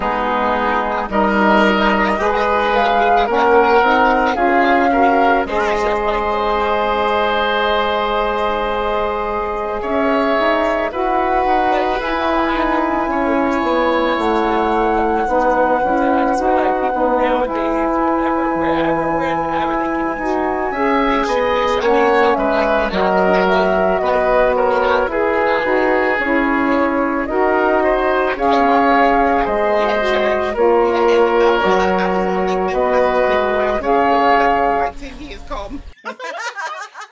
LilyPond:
<<
  \new Staff \with { instrumentName = "flute" } { \time 4/4 \tempo 4 = 55 gis'4 dis''4. f''8 fis''4 | f''4 dis''2.~ | dis''4 e''4 fis''4 gis''4~ | gis''4 fis''2. |
gis''1 | fis''8 e''8 dis''8 e''8 dis''8 cis''8 b'4 | cis''4 dis''4 f''4 dis''4 | cis''2 dis''4 f''4 | }
  \new Staff \with { instrumentName = "oboe" } { \time 4/4 dis'4 ais'4 b'4 ais'4 | gis'8 ais'8 c''2.~ | c''4 cis''4 b'2 | cis''2 b'2~ |
b'2. e''8 dis''8 | cis''8 b'8 ais'4 b'8 ais'8 gis'4~ | gis'4 ais'8 c''8 cis''4 c''4 | ais'2 b'4 cis''4 | }
  \new Staff \with { instrumentName = "saxophone" } { \time 4/4 b4 dis'4 gis'4 cis'8 dis'8 | f'8 fis'8 gis'2.~ | gis'2 fis'4 e'4~ | e'2 dis'8 e'8 fis'8 dis'8 |
e'2~ e'8 fis'8 gis'4 | cis'4 fis'2 gis'8 fis'8 | e'4 fis'4 gis'4. fis'8 | f'4 fis'2 gis'4 | }
  \new Staff \with { instrumentName = "bassoon" } { \time 4/4 gis4 g4 gis4 ais8 c'8 | cis'4 gis2.~ | gis4 cis'8 dis'8 e'8 dis'8 e'8 dis'8 | cis'8 b8 a4 b8 cis'8 dis'8 b8 |
e'4 e4 e'8 dis'8 cis'8 b8 | ais8 gis8 fis4 b4 e'8 dis'8 | cis'4 dis'4 cis'4 gis4 | ais4 fis4 b8 gis8 cis'4 | }
>>